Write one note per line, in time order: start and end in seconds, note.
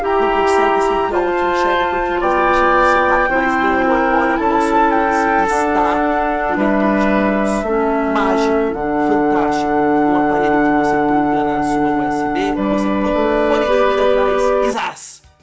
0.00 1.10 E4
0.00 1.09 G4
0.00 1.12 G4
0.00 1.12 A#5
1.09 3.27 F4
1.09 2.20 F4
1.09 2.20 C5
1.09 2.22 A5
2.20 3.28 B3
2.20 3.29 D5
2.20 4.36 G5
3.28 4.37 C4
3.28 5.47 E4
3.28 3.84 C5
3.87 4.39 A#4
4.36 5.48 C#4
4.36 6.57 A4
4.36 4.90 A5
4.90 5.45 G5
5.47 7.65 D4
5.47 6.56 D4
5.47 6.57 F#5
6.56 7.62 G3
6.56 7.64 B4
6.56 8.73 E5
7.62 8.71 A3
7.62 8.75 C#4
7.62 12.55 A4
8.73 12.55 D3
8.73 13.66 D4
8.73 12.55 F#5
12.55 13.11 G3
12.55 14.73 B4
12.55 14.73 D5
13.13 13.65 A3
13.65 14.73 B3
13.65 14.73 G4